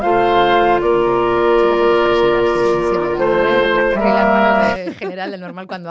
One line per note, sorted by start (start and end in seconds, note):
0.00 0.81 A3
0.00 3.97 F4
0.00 0.81 C5
0.00 0.79 F5
0.80 3.17 A#3
0.80 3.19 A#4
0.80 3.17 D5
3.17 3.93 A3
3.17 3.94 C5
3.17 3.99 C5
3.93 4.72 G3
3.93 4.73 E5
3.99 4.76 A#3
3.99 4.76 A#4